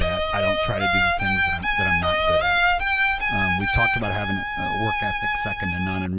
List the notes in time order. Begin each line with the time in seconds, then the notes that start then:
0.00 D#5
0.79 F5
1.18 G5
1.62 G#5
2.02 D#5
2.41 F5
2.79 G5
3.20 G#5
3.60 G5
4.02 G#5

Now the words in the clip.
at. I don't try to do the things that I'm that I'm not good at. Um, we've talked about having a work ethic second to none and